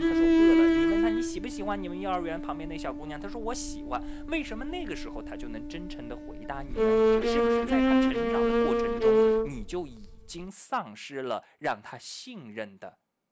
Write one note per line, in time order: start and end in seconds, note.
0.00 1.35 E4
1.35 6.76 D4
6.76 7.21 A3
7.22 7.67 A#3
7.68 8.13 C4
8.13 9.01 A#3
9.01 9.46 A3